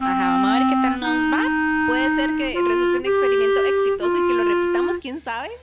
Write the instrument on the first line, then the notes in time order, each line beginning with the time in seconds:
clarinet
0.00 C4
1.00 D#4
2.51 F4
3.03 G4
3.99 F4